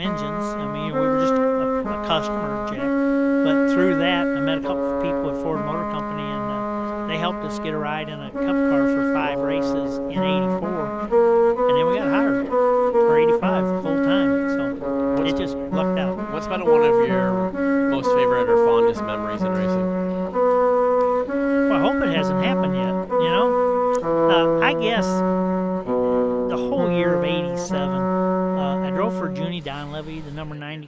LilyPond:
\new Staff \with { instrumentName = "bassoon" } { \time 4/4 \tempo 4 = 65 gis4 c'4 gis4 cis'4~ | cis'4 cis4 gis2~ | gis4 cis'4 cis4 fis8 gis8 | ais8 b8 cis'8 b8 ais8 fis8 cis'4 |
cis4 fis8 gis8 ais8 fis8 cis'8 b8 | ais8 gis8 fis4 b4 cis'4 | fis4 b4 e4 fis4 | b,4 f4 fis2 | }